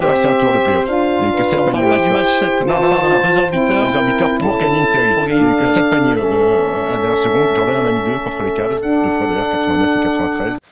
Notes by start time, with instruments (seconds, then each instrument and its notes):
0.00 tuba C4, saxophone G4, horn C5, oboe E5
0.85 tuba D4, saxophone F4, oboe F5
1.33 horn B4
1.74 tuba E4, saxophone G4, horn C5, oboe G5
2.65 tuba F4, saxophone F4, oboe A5
3.51 tuba C4, saxophone E4, oboe G5
3.96 horn A#4
4.41 tuba C#4, horn A4, oboe A5
5.29 tuba D4, saxophone D4, oboe F5
6.15 tuba A3, saxophone C#4, oboe E5
8.81 tuba D4, saxophone D4, oboe F#5